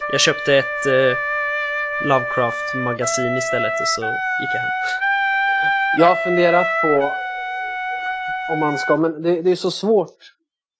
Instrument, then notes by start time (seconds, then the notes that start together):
trumpet
0.00 D5
3.00 E5
4.01 F#5
5.00 G5
5.98 E5
7.00 F#5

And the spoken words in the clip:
Jag köpte ett eh, Lovecraft-magasin istället och så gick jag hem. Jag har funderat på om man ska, men det, det är så svårt